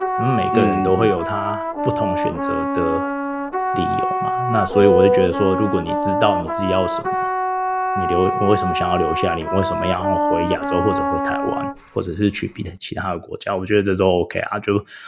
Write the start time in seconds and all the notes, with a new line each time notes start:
0.00 F#4
1.17 E4
1.75 D4
2.35 C#4
3.52 F#4
4.72 B3
5.30 C#4
5.84 D4
6.47 E4
7.04 F#4
9.40 E4
9.99 D4
10.58 C#4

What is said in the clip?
嗯，每个人都会有他不同选择的理由嘛。嗯、那所以我就觉得说，如果你知道你自己要什么，你留我为什么想要留下，你为什么要回亚洲或者回台湾，或者是去别的其他的国家，我觉得这都 OK 啊，就